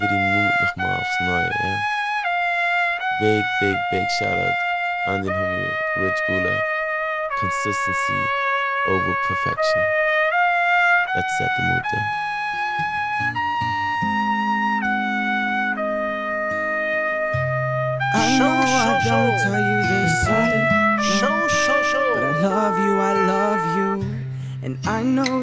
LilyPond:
\new Staff \with { instrumentName = "trumpet" } { \time 4/4 \tempo 4 = 80 f''4 fis''4 gis''4 f''4 | fis''4 f''2 dis''4~ | dis''4.~ dis''16 cis''2~ cis''16~ | cis''8. dis''4 f''4 fis''4 gis''16~ |
gis''4.~ gis''16 ais''2 fis''16~ | fis''4 dis''2. | g''2 fis''4 e''4 | d''2 a'2 | }